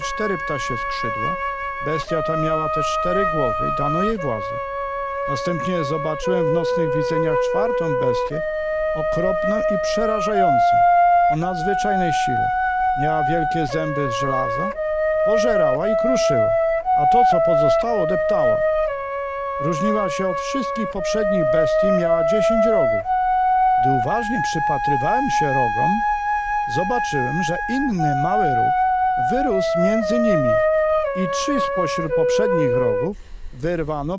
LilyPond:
\new Staff \with { instrumentName = "flute" } { \time 4/4 \tempo 4 = 58 cis''2 dis''2 | cis''2 b'2 | dis''2 f''4 fis''4~ | fis''4~ fis''16 cis''4 dis''4 e''8.~ |
e''16 fis''8 e''8 dis''4 cis''4.~ cis''16~ | cis''16 dis''4 e''4 fis''4 gis''8.~ | gis''2. fis''4~ | fis''8 e''8 dis''4 cis''4 b'4 | }